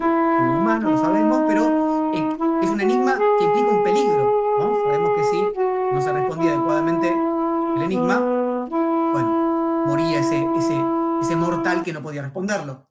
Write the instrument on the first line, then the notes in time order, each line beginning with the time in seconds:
saxophone
0.00 E4
0.81 D#4
2.36 E4
2.77 F#4
3.15 G#4
5.52 F#4
6.32 E4
7.89 B3
8.68 E4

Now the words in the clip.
con lo humano, lo sabemos, pero eh, es un enigma que implica un peligro, ¿no? Sabemos que si no se respondía adecuadamente el enigma, bueno, moría ese, ese, ese mortal que no podía responderlo.